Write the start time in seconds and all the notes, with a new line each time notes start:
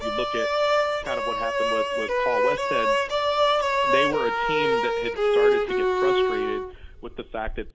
0.00 D5
1.05 C#5
2.08 B4
2.57 C#5
3.10 D5
3.61 C#5
4.12 A#4
5.15 G#4
5.68 F#4